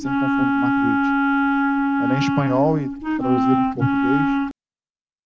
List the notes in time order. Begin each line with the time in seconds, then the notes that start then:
0.00 C#4
3.01 D#4
3.18 C4
3.76 C#4